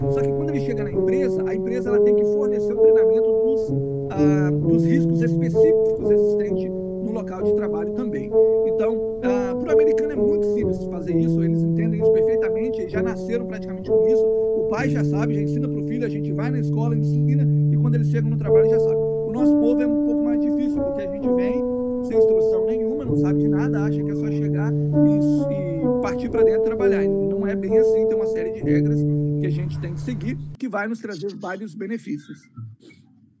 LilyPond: \new Staff \with { instrumentName = "tuba" } { \time 4/4 \tempo 4 = 65 cis4 fis4 gis4 a4 | cis8 d8 e4 a8 gis8 fis4 | gis4 a4 b8 a8 gis8 fis8 | e4 a4 fis4 a4 |
d1 | a4 d'4. cis'8 b4 | a4 d2 d'8 cis'8 | b8 a8 g4 a4 d4 | }